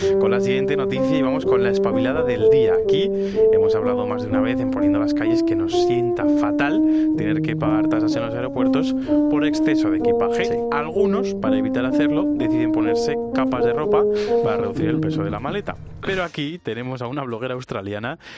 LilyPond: \new Staff \with { instrumentName = "tuba" } { \time 4/4 \tempo 4 = 126 g2 c'4 g4 | c'8 b8 a4 g4 a4 | b4 c'4 d'4 e'4 | f'4 d'4 dis'4 dis4 |
dis'4 cis'4 c'4 d'4 | dis'4 ais2 g4 | c'4 d'4 dis'4 ais4 | c'8 ais8 gis4 ais4 dis4 | }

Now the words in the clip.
con la siguiente noticia y vamos con la espabilada del día. Aquí hemos hablado más de una vez en Poniendo las calles que nos sienta fatal tener que pagar tasas en los aeropuertos por exceso de equipaje. Algunos, para evitar hacerlo, deciden ponerse capas de ropa para reducir el peso de la maleta. Pero aquí tenemos a una bloguera australiana